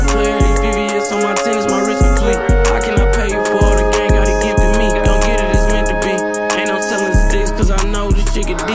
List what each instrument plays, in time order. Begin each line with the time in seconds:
0.00 tuba C#4, trombone C#4, horn G#4, trumpet F5
1.12 trombone G#4, horn C#5
1.66 tuba C4
2.20 tuba A#3, trombone A#4, trumpet F#5
3.29 tuba G#3, trombone D#4, horn C5, trumpet G#5